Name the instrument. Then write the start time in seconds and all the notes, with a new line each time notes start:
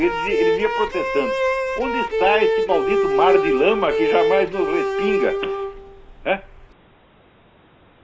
violin
0.00 A#4
0.29 A4
0.59 A#4
0.91 C5
1.80 A#4
2.10 A4
2.68 G4
3.88 A4
4.52 G4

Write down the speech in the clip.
Ele, dizia, ele via protestando. Onde está esse maldito mar de lama que jamais nos respinga? Né?